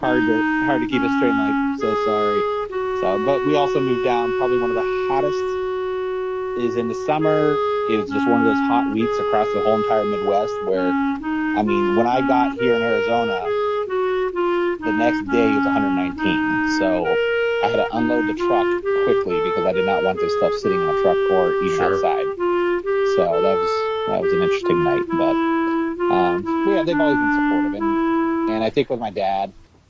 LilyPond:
\new Staff \with { instrumentName = "clarinet" } { \time 4/4 \tempo 4 = 67 dis'4 cis'4 gis'4 fis'4~ | fis'1 | gis'4 cis'4 gis'2 | cis'8 dis'8 f'8 cis'8 ais'4 gis'8 fis'8 |
f'8 dis'8 cis'4 dis'4 ais'4 | dis'8 f'8 g'8 a'8 ais'8 gis'8 g'4~ | g'4 f'8 g'8 a'4 g'8 f'8 | e'4 f'8 e'8 d'4 e'4 | }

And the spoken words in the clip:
hard to hard to keep it straight. And like, so sorry. So, but we also moved down. Probably one of the hottest is in the summer. It was just one of those hot weeks across the whole entire Midwest. Where, I mean, when I got here in Arizona, the next day was 119. So I had to unload the truck quickly because I did not want this stuff sitting in a truck or even Sure. outside. So that was that was an interesting night. But um, yeah, they've always been supportive, and and I think with my dad,